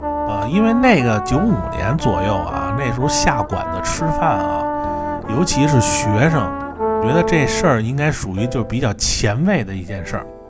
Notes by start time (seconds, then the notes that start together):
0.00 D4
0.50 C#4
0.98 F#4
1.47 E4
1.98 D4
2.50 C#4
2.98 D4
3.50 E4
3.98 D4
5.25 C#4
5.49 D4
6.25 C#4
6.75 A3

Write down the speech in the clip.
呃，因为那个九五年左右啊，那时候下馆子吃饭啊，尤其是学生，觉得这事儿应该属于就比较前卫的一件事儿